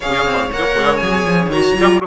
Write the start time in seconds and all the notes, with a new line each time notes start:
0.00 C#4 G#4 C#5 F5
0.25 C4
0.52 A#3 A#4 F#5
0.76 G#3
0.96 F#3 G#4 G#5
1.24 F3
1.46 D#3 F#4 A#5
1.73 F#3 F4